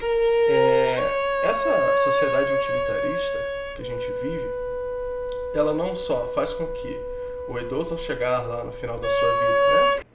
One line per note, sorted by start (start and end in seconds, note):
0.00 0.95 A#4
0.95 3.78 C#5
3.78 9.02 B4
9.03 9.98 C#5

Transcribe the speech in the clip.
é, essa sociedade utilitarista que a gente vive, ela não só faz com que o idoso ao chegar lá no final da sua vida, né,